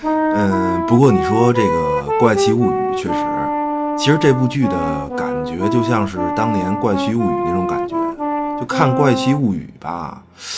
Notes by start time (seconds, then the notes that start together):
0.02 D#4
0.48 E4
1.03 F#4
1.52 B4
2.06 A4
2.31 G4
2.55 F#4
3.03 D4
4.57 C#4
5.07 B3
5.57 E4
6.13 D4
6.87 C#4
7.14 F4
7.88 E4
8.15 D4
8.68 C4